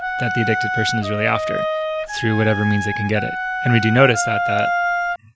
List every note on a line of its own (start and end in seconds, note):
0.00 1.02 F#5
1.02 2.05 D#5
2.07 3.10 G#5
3.13 4.13 F#5
4.13 5.16 F5